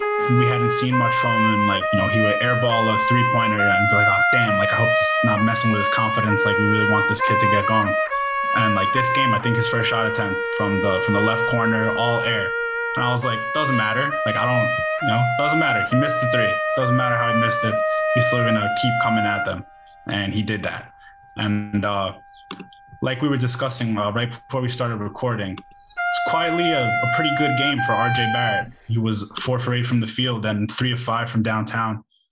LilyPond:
\new Staff \with { instrumentName = "trumpet" } { \time 4/4 \tempo 4 = 67 gis'4 c''4 dis''4 c''4 | f''4 dis''4 cis''4 ais'4 | c''8 cis''16 dis''16 cis''4 c''8 ais'4.~ | ais'2~ ais'8. cis''4 dis''16~ |
dis''8. f''4 dis''4 d''4 dis''16~ | dis''8. f''4 g''2~ g''16~ | g''1~ | g''4 f''2 g''4 | }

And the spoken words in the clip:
we hadn't seen much from him and like, you know, he would airball a three pointer and be like, oh damn, like I hope it's not messing with his confidence. Like we really want this kid to get going. And like this game, I think his first shot attempt from the from the left corner, all air. And I was like, doesn't matter. Like I don't, you know, doesn't matter. He missed the three. Doesn't matter how he missed it. He's still gonna keep coming at them. And he did that. And uh like we were discussing uh, right before we started recording, it's quietly a, a, pretty good game for RJ Barrett. He was four for eight from the field and three of five from downtown.